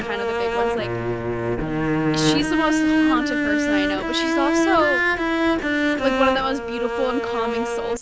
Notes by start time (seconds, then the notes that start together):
0.00 A#3
0.78 A#2
1.60 D#3
2.40 D#4
3.17 D4
4.01 E4
4.80 F4
5.17 E4
5.62 D4
5.98 C4
6.39 A#3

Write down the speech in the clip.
kind of the big ones. Like she's the most haunted person i know but she's also like one of the most beautiful and calming souls